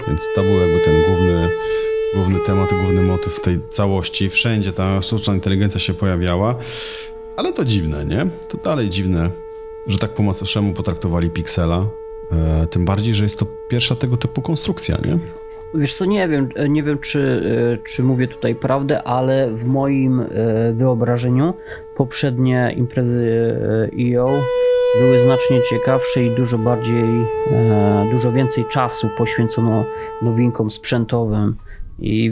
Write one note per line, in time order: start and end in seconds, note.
0.00 2.31 A4
2.31 3.46 G#4
3.46 24.23 A4
24.27 26.54 B4
26.54 31.16 A4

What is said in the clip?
Więc to był jakby ten główny, główny temat, główny motyw tej całości. Wszędzie ta sztuczna inteligencja się pojawiała, ale to dziwne, nie? To dalej dziwne, że tak po macoszemu potraktowali Pixela. E, tym bardziej, że jest to pierwsza tego typu konstrukcja, nie? Wiesz co, nie wiem, nie wiem czy, czy mówię tutaj prawdę, ale w moim e, wyobrażeniu poprzednie imprezy EO e były znacznie ciekawsze i dużo bardziej, e, dużo więcej czasu poświęcono nowinkom sprzętowym. I